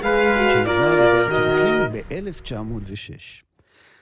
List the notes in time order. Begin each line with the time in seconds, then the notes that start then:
0.00 G#3 G#4 B4 F5
0.35 F#4
0.65 A#3 F4 A#4 D5
1.27 D#3 F#4 D#5